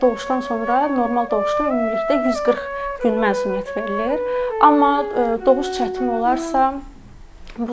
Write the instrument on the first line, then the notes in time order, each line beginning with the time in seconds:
flute
0.00 C#5
1.29 D5
1.70 E5
2.34 D5
2.54 C#5
2.99 B4
3.65 C#5
4.08 B4
4.50 A4
4.92 G#4
5.37 F#4
6.24 E4